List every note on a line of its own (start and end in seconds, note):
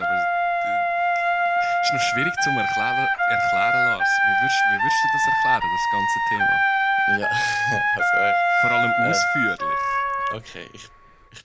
0.00 2.36 F5
2.36 3.16 G5
3.18 3.98 F5
3.99 4.79 G5
4.79 5.59 A5
5.60 6.39 A#5
6.39 7.19 G5
7.20 7.99 G#5
7.99 9.58 F5
9.58 10.38 C#5